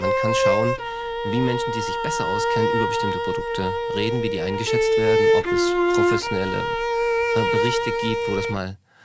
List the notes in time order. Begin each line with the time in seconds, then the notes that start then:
0.00 C5
0.78 A#4
4.66 A4
5.44 F4
6.21 A#4